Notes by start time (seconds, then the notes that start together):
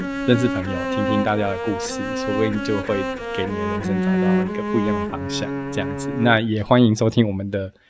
0.00 C#4
0.65 C4
1.28 A#3
1.89 C4
2.54 C#4
2.88 C4
3.17 A#3
3.48 G#3
3.84 F#3
4.47 G#3
5.09 C#3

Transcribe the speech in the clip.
认识朋友，听听大家的故事，说不定就会给你的人生找到一个不一样的方向。这样子，那也欢迎收听我们的